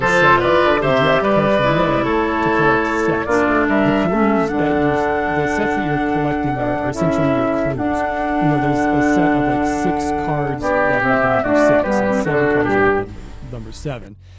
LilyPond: <<
  \new Staff \with { instrumentName = "flute" } { \time 4/4 \tempo 4 = 147 c''4 d''4 e''4 d''4~ | d''4 cis''2. | d''4 e''2 fis''4~ | fis''1~ |
fis''4 e''2 fis''4~ | fis''1~ | fis''2 d''4 e''4 | d''4 b'4 a'4 g'4 | }
  \new Staff \with { instrumentName = "oboe" } { \time 4/4 a'4 b'4 c''4 b'4~ | b'4 a'2. | f'4 ais'4 a'2~ | a'1~ |
a'1~ | a'1~ | a'2 g'2 | fis'4 g'4 fis'4 g'4 | }
  \new Staff \with { instrumentName = "clarinet" } { \time 4/4 f'2 g'2 | e'1 | d'2 cis'4 d'4~ | d'1~ |
d'4 e'2 d'4~ | d'1~ | d'2. c'8 b8 | a4 b8 c'8 d'2 | }
  \new Staff \with { instrumentName = "bassoon" } { \time 4/4 f4 e8 d8 c4 g4 | gis4 a2. | ais8 a8 g4 a4 d4~ | d1 |
d'4 cis'2 d'4~ | d'4 d2.~ | d2 b4 c'4 | d'4 g4 d4 g,4 | }
>>